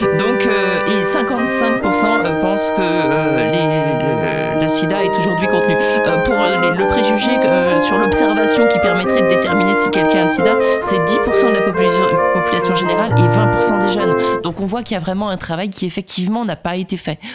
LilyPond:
<<
  \new Staff \with { instrumentName = "trumpet" } { \time 4/4 \tempo 4 = 133 d''2. dis''4 | f''4 g''2.~ | g''2. ais''4 | gis''4. g''8 f''4 g''4~ |
g''4 gis''4 g''4 f''4 | dis''4 f''4 g''4 f''8 dis''8 | d''4 dis''4 c''4 d''4 | c''4 ais'2 c''4 | }
  \new Staff \with { instrumentName = "horn" } { \time 4/4 b'2. c''4 | ais'1~ | ais'1 | c''2. b'4 |
c''4. ais'4 dis''8 d''4 | c''4 ais'2 c''4 | ais'2 c''4. ais'8~ | ais'8 a'8 f'2. | }
  \new Staff \with { instrumentName = "trombone" } { \time 4/4 g'1 | f'4 dis'2.~ | dis'1~ | dis'2 d'8 c'8 d'4 |
dis'4 f'4 dis'8 ais'4 gis'8 | g'4 f'4 dis'4 c'4 | f'4 g'4 f'2~ | f'8 dis'8 d'2 c'4 | }
  \new Staff \with { instrumentName = "tuba" } { \time 4/4 g2. c'4 | d'4 dis'2 dis4~ | dis2 dis'4 g4 | gis2. g4 |
c'4 d'4 dis'4 ais4 | c'4 d'4 dis'4 a4 | ais8 gis8 g4 a4 ais4 | f4 ais,4 ais4 a4 | }
>>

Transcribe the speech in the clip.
Donc, et 55% pensent que le, sida est aujourd'hui contenu. pour le préjugé sur l'observation qui permettrait de déterminer si quelqu'un a le sida, c'est 10% de la population générale et 20% des jeunes. On voit qu'il y a vraiment un travail qui effectivement n'a pas été fait.